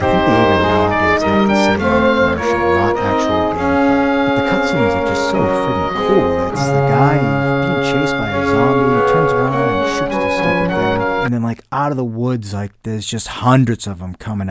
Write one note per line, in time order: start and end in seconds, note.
0.00 0.28 C4
0.00 1.47 D#4
0.00 0.59 G4
0.00 0.90 C5
0.28 0.58 A#3
0.59 1.21 G#3
0.59 1.19 G#4
0.90 1.19 D5
1.20 1.78 G3
1.20 1.80 A#4
1.20 1.48 D#5
1.47 1.77 D4
1.47 1.77 G5
1.78 2.37 A3
1.78 2.38 C4
1.78 2.36 C5
1.78 2.36 F5
2.36 2.96 A#3
2.36 2.99 F4
2.36 3.25 A#4
2.36 2.94 C#5
2.94 3.55 C4
2.94 3.56 D#4
2.94 3.54 D#5
3.25 4.73 G#4
3.56 5.92 C#4
3.56 4.42 C#4
3.56 5.33 F5
4.42 4.72 C4
4.73 5.05 A#3
4.73 5.92 A#4
5.05 5.35 G#3
5.33 5.94 F#3
5.33 6.52 D#5
5.92 6.53 G#3
5.92 6.52 C4
5.92 8.29 G#4
6.53 8.32 C#3
6.53 8.32 C#4
6.53 9.51 F5
8.29 8.91 C#4
8.29 9.49 G#4
8.29 10.07 C#5
8.92 9.51 B3
9.49 9.81 A#3
9.49 11.27 C#4
9.49 10.09 F#5
9.81 10.10 G#3
10.09 10.40 F#3
10.09 10.69 B4
10.09 10.69 G#5
10.42 10.69 F3
10.69 11.28 F#3
10.69 11.28 A#4
10.69 10.98 F#5
10.99 11.28 F5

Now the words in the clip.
I think they even nowadays have to say on the commercial, not actual gameplay. But the cutscenes are just so friggin' cool. It's the guy being chased by a zombie, he turns around and shoots the stupid thing, and then like out of the woods, like there's just hundreds of them coming